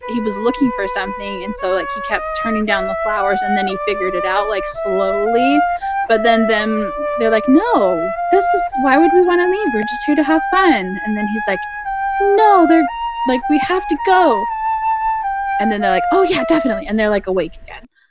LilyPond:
\new Staff \with { instrumentName = "flute" } { \time 4/4 \tempo 4 = 114 b'2. cis''4 | dis''4 e''4 fis''4 d''4~ | d''4 e''4 f''4 g''8 e''8~ | e''8 d''2 e''4 f''8~ |
f''8 g''4 gis''2 g''8~ | g''8 gis''2 g''4 f''8~ | f''8 ais''4 g''8 gis''8 ais''4 a''8~ | a''4 g''4 f''4 e''4 | }